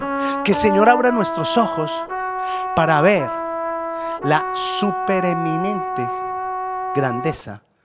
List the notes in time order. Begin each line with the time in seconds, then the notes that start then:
0.00 C#4
0.52 D4
1.05 E4
2.09 F#4
3.18 E4
4.21 F#4